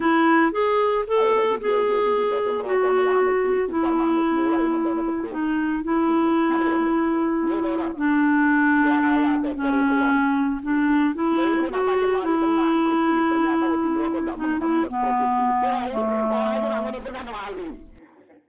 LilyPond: \new Staff \with { instrumentName = "clarinet" } { \time 4/4 \tempo 4 = 113 e'4 gis'4 a'4 gis'4~ | gis'4 fis'2 e'4~ | e'2 dis'4 e'4~ | e'2. d'4~ |
d'2 cis'2 | d'4 e'4 fis'4 e'4~ | e'2. dis'8 e'8 | b2 a2 | }